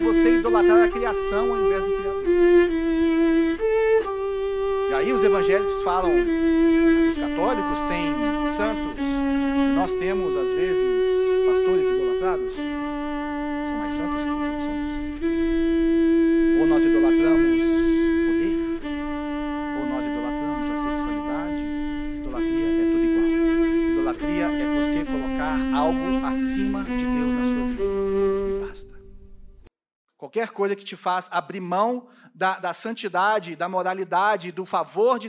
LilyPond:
\new Staff \with { instrumentName = "viola" } { \time 4/4 \tempo 4 = 67 e'8 f'8 g'4. f'8 e'4 | a'8 g'2~ g'16 f'16 e'4 | d'2 cis'4 fis'4~ | fis'2 d'2~ |
d'4 e'2.~ | e'4 d'2.~ | d'4 e'2 d'4 | c'2 b4 g4 | }